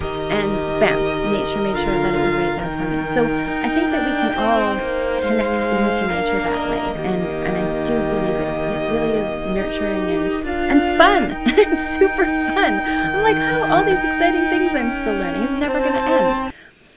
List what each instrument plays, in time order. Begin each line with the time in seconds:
0.00 cello D#3, viola G4, violin A#4 D#5
1.72 cello D3, viola F4, violin F5
2.62 cello D#3, viola D#4, violin G5
3.47 cello D#4
3.89 cello D4
4.35 cello C4, violin C5
4.80 cello A#3
5.21 cello G#3, violin F5
6.07 cello A#3, viola D4, violin A#4
6.53 violin D#5
6.95 cello D#3, viola A#3, violin G4
9.55 cello D#4, viola G4, violin A#4
10.43 cello D4, viola F4, violin F5
11.29 cello D#4, viola D#4, violin G5
13.03 cello D#3
13.93 cello D#4
14.76 cello C#4
15.66 cello C4, violin C5 A5